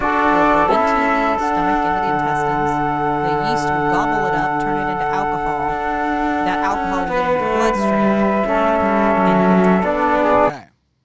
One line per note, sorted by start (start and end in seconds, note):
0.00 0.67 D4
0.00 0.69 F#4
0.00 7.09 A4
0.00 0.68 D5
0.68 1.37 C#4
0.68 1.40 E4
0.68 1.37 E5
1.39 2.06 D4
1.39 8.45 D4
1.39 7.77 F#5
2.06 5.68 D3
5.68 6.71 D4
6.73 7.07 C#4
7.07 7.39 B3
7.07 8.47 B4
7.39 7.73 A3
7.74 8.43 G3
7.74 9.84 E5
8.45 8.80 A3
8.45 9.82 C#4
8.45 10.18 A4
8.81 9.15 G3
9.16 9.82 F#3
9.82 10.50 B3
9.82 10.50 D4
9.82 10.50 D5
10.18 10.50 G#4